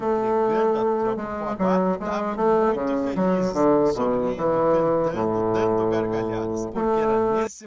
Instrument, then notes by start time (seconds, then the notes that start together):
bassoon
0.00 A3
1.16 G#3
1.58 F#3
1.99 G#3
2.36 A3
2.74 C#3
3.15 F#3
3.53 D3
3.94 B2
4.37 E3
5.12 A2
6.74 A3